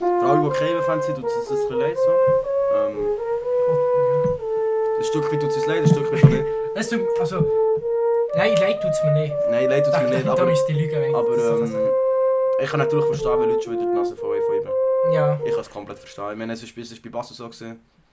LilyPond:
\new Staff \with { instrumentName = "horn" } { \time 4/4 \tempo 4 = 123 f'4 c''4. ais'8 gis'8 ais'8 | c''4 cis''4 gis'8 ais'8 b'4~ | b'4 a'2.~ | a'2 ais'4 a'4 |
ais'4 d''4 dis''4 d''4~ | d''4 c''4 ais'2 | c''2 ais'4 a'4 | f'4 ais'4 c''4. ais'8 | }